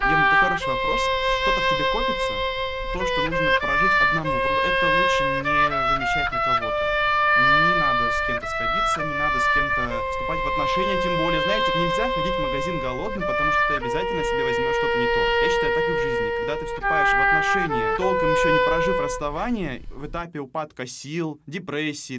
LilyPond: \new Staff \with { instrumentName = "oboe" } { \time 4/4 \tempo 4 = 100 g'4 c''2.~ | c''4 b'8 c''8 d''4 c''4~ | c''4 d''8 e''8 f''8 e''8 d''4~ | d''2 e''4 d''4~ |
d''8 c''2.~ c''8~ | c''2 d''4 ais'4~ | ais'1 | g'4. a'8 b'2 | }